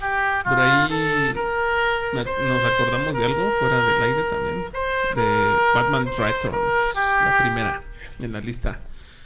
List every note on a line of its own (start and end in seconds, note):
0.00 0.44 G4
0.44 0.88 F4
0.89 1.34 A4
1.34 2.24 A#4
2.25 3.13 C5
3.13 4.70 A#4
4.73 5.15 C5
5.15 6.05 A#4
6.05 6.50 C5
6.51 6.94 A#4
6.94 7.84 G4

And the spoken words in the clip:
Por ahí nos acordamos de algo fuera del aire también, de Batman Returns, la primera en la lista.